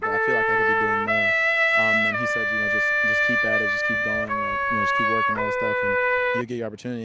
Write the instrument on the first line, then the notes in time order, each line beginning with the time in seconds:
trumpet
0.02 A4
1.07 E5
2.12 D5
4.28 C#5
5.36 B4